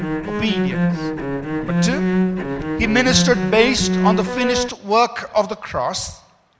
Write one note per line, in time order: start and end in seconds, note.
0.00 0.24 D#3
0.25 0.47 G#3
0.47 0.71 F#3
0.72 0.94 F3
0.94 1.18 D#3
1.20 1.43 C#3
1.43 1.66 D#3
1.67 1.90 F3
1.90 2.38 F#3
2.42 2.60 C#3
2.60 2.83 D#3
2.86 3.07 C#3
3.07 3.30 F3
3.33 3.53 F#3
3.53 3.77 G#3
3.79 4.25 F#3
4.25 4.69 B3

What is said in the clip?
obedience. Number two, he ministered based on the finished work of the cross.